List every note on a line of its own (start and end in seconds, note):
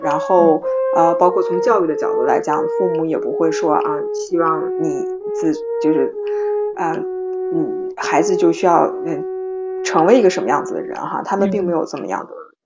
0.00 0.60 C#5
0.61 1.22 C5
1.22 1.83 A#4
1.85 2.44 A4
2.44 3.06 A#4
3.06 4.28 G#4
4.29 5.20 F#4
5.20 5.50 G#4
5.51 6.12 A#4
6.12 6.73 G#4
6.74 7.96 F#4
8.00 8.55 G#4
8.55 11.00 F#4